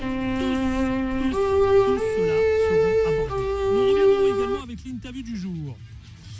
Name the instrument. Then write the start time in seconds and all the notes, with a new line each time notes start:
viola
0.00 C4
1.31 G4
1.96 A4
3.28 G4